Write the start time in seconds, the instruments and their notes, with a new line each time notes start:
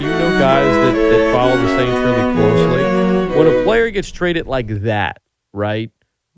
0.00 cello A3, viola D#4, violin F#4 F#5
0.27 cello F#3
0.47 cello G#3, viola E4, violin B4 E5
0.92 cello A3, violin A4 C#5
1.39 cello A#3, viola C#4, violin F#4 F#5
1.64 violin E5
1.85 cello B3, viola B3, violin D#5
2.33 cello E3, violin G#4 C#5
2.58 viola A#3
2.72 viola G#3
2.79 cello F#3, viola A#3, violin F#4
3.28 cello B2, viola D#4, violin B4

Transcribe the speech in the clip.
You know guys that that follow the Saints really closely when a player gets traded like that, right?